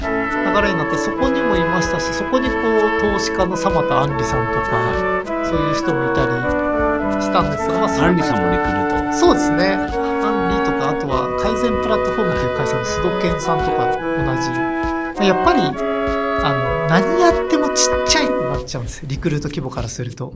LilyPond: <<
  \new Staff \with { instrumentName = "flute" } { \time 4/4 \tempo 4 = 103 e''4 cis''4 b'2 | cis''2 b'4 cis''4~ | cis''8 d''8 e''8 d''8 cis''4 d''4 | e''2 fis''2~ |
fis''2. dis''4~ | dis''2. fis''4 | gis''2 fis''4 e''4~ | e''2 dis''2 | }
  \new Staff \with { instrumentName = "oboe" } { \time 4/4 a'2 gis'2 | a'2 b'4 a'4~ | a'4 b'4 fis'2 | b'4 a'2.~ |
a'4 cis''2 b'4~ | b'1~ | b'2 c''4 cis''4~ | cis''2 b'2 | }
  \new Staff \with { instrumentName = "clarinet" } { \time 4/4 cis'8 d'8 e'2.~ | e'1 | fis'4 e'2 d'4~ | d'4 cis'4 d'2~ |
d'4 cis'2 fis'4~ | fis'2 gis'4 fis'4 | e'2 fis'4 gis'4~ | gis'4 fis'2. | }
  \new Staff \with { instrumentName = "bassoon" } { \time 4/4 a,8 b,8 cis8 d8 e2 | a2 gis4 a4 | gis8 fis8 gis4 ais4 b8 a8 | g4 a4 d2 |
d'4 ais2 b4~ | b4. a8 gis8 fis8 e8 dis8 | e4 e'4 dis'4 cis'4~ | cis'8 b8 ais4 b2 | }
>>